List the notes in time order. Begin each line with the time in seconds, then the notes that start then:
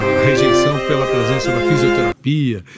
0.00 C3 D#4 G4 C5
0.35 F4 D5
0.71 C4 G4 C5 D#5
1.10 A#3
1.41 G#3 F4 F5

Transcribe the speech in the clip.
a, rejeição pela presença da fisioterapia,